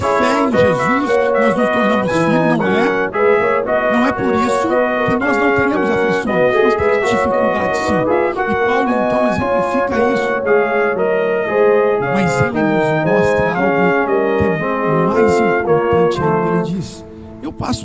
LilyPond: <<
  \new Staff \with { instrumentName = "trumpet" } { \time 4/4 \tempo 4 = 115 cis''4 dis''8 e''8 fis''8 e''8 dis''4 | gis''4 fis''4 e''4 dis''4 | cis''4 dis''4 f''4 fis''4 | dis''4 e''4 dis''4. e''8 |
fis''4 gis''2 fis''4 | f''4 dis''2 f''4 | g''4 gis''4 f''4 dis''4~ | dis''4 f''4 cis''4 c''4 | }
  \new Staff \with { instrumentName = "horn" } { \time 4/4 gis'8 ais'8 b'4 cis''4 b'4~ | b'4 ais'4 b'8 cis''8 dis''8 b'8 | ais'8 cis''8 b'8 ais'8 gis'4 ais'4 | fis'4 b'8 cis''4 b'16 ais'16 b'4 |
ais'4 dis''4 cis''2~ | cis''2 c''4 cis''8 c''8 | ais'4 c''4 gis'4 ais'4 | gis'8 fis'8 f'2. | }
  \new Staff \with { instrumentName = "trombone" } { \time 4/4 e'4 fis'2. | e'8 dis'8 cis'4 gis'4 fis'4~ | fis'2 cis'2 | b8 gis'4 fis'2 gis'8 |
fis'2 f'4 fis'4 | gis'4 ais'4 gis'2 | dis'2 cis'2 | c'2 ais4 a4 | }
  \new Staff \with { instrumentName = "tuba" } { \time 4/4 cis'4 b4 ais4 b4 | e4 fis4 gis8 ais8 b4 | fis8 ais8 b4 cis'4 fis4 | b8 a8 gis8 ais8 b8 cis'8 dis'8 f'8 |
fis'8 ais8 b4 cis'4 ais4 | gis4 fis4 gis4 cis4 | dis4 gis4 cis'4 g4 | gis4 a4 ais4 f4 | }
>>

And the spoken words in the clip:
fé em Jesus, nós nos tornamos filhos, não é? Não é por isso que nós não teremos aflições, nós teremos dificuldades sim. E Paulo então exemplifica isso. Mas ele nos mostra algo que é mais importante ainda. Ele diz: Eu passo